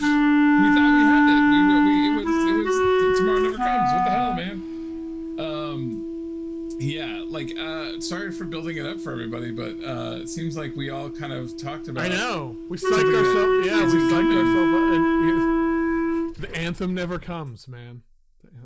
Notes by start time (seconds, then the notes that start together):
0.00 D4
2.23 E4
2.63 F#4
3.57 B3
4.40 E4
12.82 F#4
13.69 E4